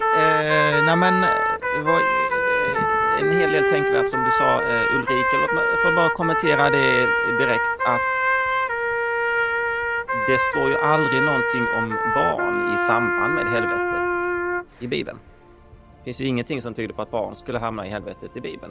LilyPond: \new Staff \with { instrumentName = "trumpet" } { \time 4/4 \tempo 4 = 131 a'4 c''8 ais'8 a'4. b'8 | c''4 b'4 a'4 g'4~ | g'4 a'4 ais'4 c''4 | ais'4. a'8 ais'2~ |
ais'4 c''2 ais'4~ | ais'2 c''4 ais'4~ | ais'2 a'4 f'4~ | f'1 | }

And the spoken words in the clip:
Eh, nej men eh, det var ju eh, en hel del tänkvärt som du sa eh, Ulrika. Låt mig få bara kommentera det direkt att det står ju aldrig någonting om barn i samband med helvetet i Bibeln. Det finns ju ingenting som tyder på att barn skulle hamna i helvetet i Bibeln.